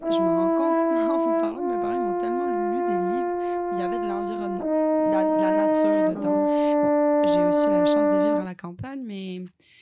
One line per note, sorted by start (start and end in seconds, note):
0.01 1.54 E4
1.54 4.60 F4
4.60 6.14 D#4
6.16 8.45 D4